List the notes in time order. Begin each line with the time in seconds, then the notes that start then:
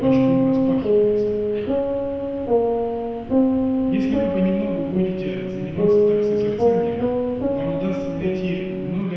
0.00 C4
0.82 G#3
1.67 C#4
2.47 A#3
3.30 C4
4.12 C#4
4.93 F#3
5.77 G#3
6.58 A#3
6.99 B3
7.40 C#4
8.21 F#3